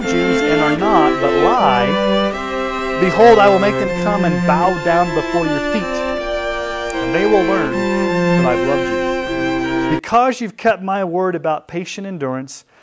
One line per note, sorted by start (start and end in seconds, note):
0.00 0.79 A3
0.00 0.41 C4
0.00 0.79 A4
0.00 0.77 F5
0.41 0.79 D4
0.79 1.58 C4
0.79 1.18 E4
0.79 1.17 G4
0.79 1.56 E5
1.19 1.57 F4
1.19 1.56 A4
1.56 2.31 G3
1.56 3.88 G4
1.56 2.33 B4
1.56 2.32 D5
2.31 3.08 C4
2.31 5.42 C5
2.31 3.86 E5
3.13 3.85 C3
3.85 4.62 F3
3.85 6.93 F4
3.85 6.18 A5
4.65 5.04 F4
5.04 5.42 E4
5.42 5.80 D4
5.42 6.92 D5
5.80 6.17 C4
6.17 7.33 A#3
6.17 7.72 G5
6.92 7.68 E4
6.92 9.62 C5
7.33 7.71 A3
7.68 8.10 G3
7.68 9.22 F4
7.68 8.49 A5
8.10 8.48 F3
8.49 9.25 C4
8.49 9.99 G5
9.25 9.99 C3
9.25 9.99 E4
9.62 9.99 A#4